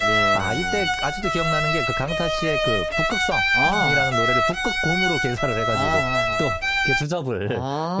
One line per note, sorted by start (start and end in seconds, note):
0.00 0.39 E5
0.39 1.22 F#5
1.22 2.05 E5
2.08 2.91 D#5
2.91 3.11 E5
3.11 3.31 F#5
3.31 3.72 G5
3.72 4.11 F#5
4.11 4.53 E5
4.53 5.35 F#5
5.37 6.61 E5
6.61 7.02 G5